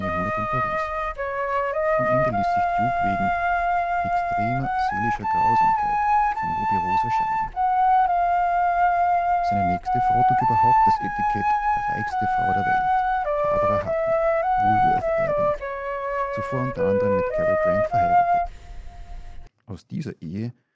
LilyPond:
\new Staff \with { instrumentName = "flute" } { \time 4/4 \tempo 4 = 104 dis''2 cis''4 dis''4 | f''1 | fis''8 gis''8 a''4 gis''4 a''4~ | a''4 fis''4 f''2~ |
f''4 fis''4 a''4 gis''4~ | gis''4 fis''2 d''4 | e''4 fis''4 e''8 d''8 cis''4~ | cis''4 b'4 dis''4 f''4 | }